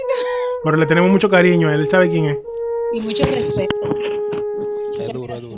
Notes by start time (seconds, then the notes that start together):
0.00 B4
0.60 A#4
1.22 G#4
2.44 A#4
3.01 G#4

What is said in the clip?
Pero le tenemos mucho cariño a él, él sabe quién es. Y mucho respeto. Es duro, es duro.